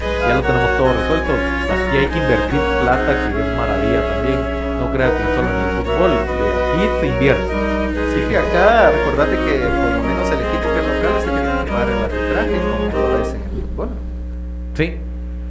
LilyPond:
<<
  \new Staff \with { instrumentName = "clarinet" } { \time 4/4 \tempo 4 = 144 dis''8 f''8 fis''4 gis''2 | ais''4 gis''4 fis''2 | e''1 | fis''2 e''4 dis''4~ |
dis''4 cis''4 dis''4 b'4 | dis''4 cis''4 dis''4 f''4 | dis''2. f''4 | dis''8 cis''8 c''4 cis''4 dis''4 | }
  \new Staff \with { instrumentName = "violin" } { \time 4/4 b'4 cis''4 dis''4 cis''4~ | cis''4 c''4 cis''4 gis'4~ | gis'1 | b'4 ais'4 cis''4 b'4~ |
b'4 ais'2 gis'4 | b'4 ais'4 gis'8 fis'8 f'4 | ais'4 gis'2. | ais'4 gis'2 g'4 | }
  \new Staff \with { instrumentName = "cello" } { \time 4/4 gis'4 fis'2 f'4 | fis'8 f'8 dis'4 cis'4 dis'4 | cis'1 | dis'4 cis'4 fis'2~ |
fis'2 dis'2 | gis'4 f'4 dis'4 cis'4~ | cis'4 c'8 cis'8 dis'8 c'8 cis'8 c'8 | ais4 dis'4 gis4 c'4 | }
  \new Staff \with { instrumentName = "bassoon" } { \time 4/4 gis4 ais4 c'4 cis'4 | fis4 gis4 ais4 c'4 | cis'2. cis4 | dis8 e8 fis4 ais4 b4~ |
b4 fis4 g4 gis4~ | gis4 ais4 c'4 cis'4 | fis4 gis8 ais8 c'8 gis8 cis'4 | g4 gis4 f4 dis4 | }
>>